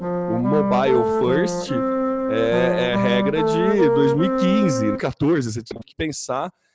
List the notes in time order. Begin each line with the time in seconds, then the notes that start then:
0.00 F3
0.42 G3
0.83 A3
1.24 F3
1.66 C4
2.50 F3
2.90 G3
3.34 A3
3.76 A#3
4.16 C4